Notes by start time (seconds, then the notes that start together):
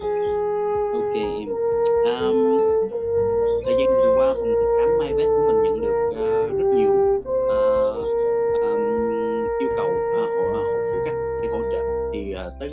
0.00 G#4
1.46 A#4
2.17 A4
2.91 A#4
3.63 C5
4.34 A#4
5.07 A4
5.78 A#4
6.15 A4
6.49 G4
7.24 C5
7.94 A#4